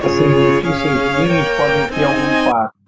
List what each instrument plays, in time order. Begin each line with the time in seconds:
0.00 cello C#3, viola F4, violin G#4 C#5
0.62 cello C#4, viola G#4, violin C#5 F5
1.27 cello A#3, viola A#4, violin G5
1.89 cello C4, viola D#4, violin D#5 G#5